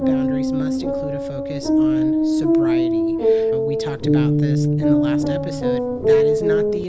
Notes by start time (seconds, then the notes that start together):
0.00 C4
0.83 C#4
1.64 D#4
2.43 E4
3.19 A3
4.04 D3
4.81 D4
5.23 C#4
5.61 B3
6.03 A3
6.40 G#3